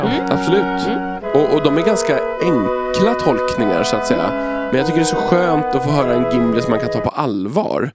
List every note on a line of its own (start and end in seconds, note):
0.00 1.20 F#3
0.00 1.18 C#4
0.00 1.20 A#4
0.00 1.19 F#5
1.20 1.78 G#3
1.20 2.36 G#4
1.20 7.07 B4
1.20 2.38 E5
1.80 2.36 A#3
2.36 3.53 B3
2.36 3.53 F#4
2.36 3.55 D#5
3.53 4.71 G#3
3.53 4.12 B3
3.53 4.73 E5
4.13 4.72 C#4
4.74 5.87 D#3
4.74 5.30 D#4
4.74 5.87 F#5
5.30 5.88 B3
5.87 7.05 E3
5.87 6.46 E5
5.94 7.07 G#4
6.50 7.07 D#5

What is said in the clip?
Mm. absolut. Mm. Och, och de är ganska enkla tolkningar så att säga. Men jag tycker det är så skönt att få höra en Gimli som man kan ta på allvar.